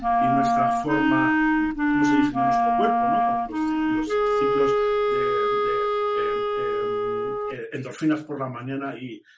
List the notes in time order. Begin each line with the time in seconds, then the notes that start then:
0.00 A#3
0.85 D#4
1.75 D4
2.31 A#3
3.48 D#4
4.06 G#4